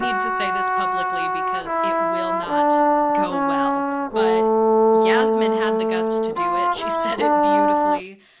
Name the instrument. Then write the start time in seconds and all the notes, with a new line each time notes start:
trombone
0.00 F#4
1.65 E4
2.47 D4
3.29 C#4
4.11 A3
6.35 F4
6.77 E4
7.20 D4